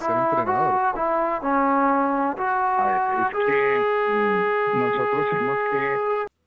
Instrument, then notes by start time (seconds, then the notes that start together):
trombone
0.00 E4
0.46 F#4
0.95 E4
1.41 C#4
2.37 F#4
3.33 G#4